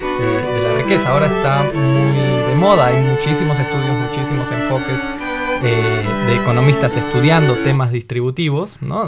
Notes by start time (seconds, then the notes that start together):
0.00 B3 D4 F#4 B4
0.20 E4 C#5
0.42 F#4 B4 D5
0.64 A3
0.83 G3 E4 E5
1.07 F#3 G4
1.28 A4
1.42 D3
1.48 G3 F#4 B4 D5
1.68 A3 E4 A4 C#5
1.94 G3
2.13 F#3 D4 D5
2.39 D3
2.58 A3 E5
2.81 C#4
3.01 D3 D4 F#5
4.35 D4
4.51 E5
4.74 C#4 F#5
5.18 B3 B4 G5
5.60 A3 F#4 F#5
6.03 G3 B4 E5
6.46 A3 C#4 A4
6.90 D3 D4 F#5
7.34 D4 F#4
7.52 C#4 E4